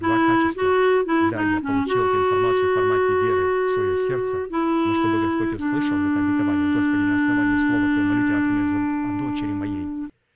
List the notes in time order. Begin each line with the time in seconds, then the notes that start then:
0.01 E4
0.54 F#4
1.05 E4
1.33 D#4
1.61 C#4
1.86 F#4
4.50 E4
5.57 D4